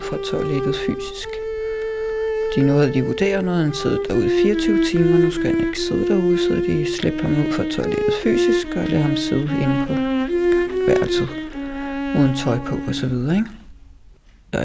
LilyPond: \new Staff \with { instrumentName = "viola" } { \time 4/4 \tempo 4 = 146 g'2. a'4~ | a'1~ | a'4 g'4 f'4 e'4 | f'4 e'4 f'2~ |
f'4 dis'2 gis'4 | f'4 dis'2 cis'4 | c'4 f'4 fis'4 f'8 dis'8 | cis'1 | }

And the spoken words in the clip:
fra toilettet fysisk. Fordi nu havde de vurderet noget, han siddet derude 24 timer, nu skal han ikke sidde derude, så de slæbte ham ud fra toilettet fysisk og lade ham sidde inde på jamen, værelset uden tøj på og så videre, ikke? Og